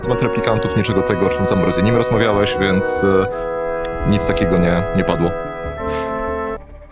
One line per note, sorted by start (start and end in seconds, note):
0.00 0.82 A#3
0.00 0.82 C#4
0.00 3.29 F#4
0.00 0.85 C#5
0.82 5.75 B3
0.82 2.46 B3
0.82 2.48 D#5
2.46 3.27 D#3
2.46 3.30 F#5
3.27 5.74 E3
3.27 5.76 G#4
3.27 6.57 E5
5.75 6.57 A3
5.75 6.57 C4
5.75 6.57 A4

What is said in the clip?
temat replikantów, niczego tego, o czym z Ambrozynim rozmawiałeś, więc e, nic takiego nie, nie padło.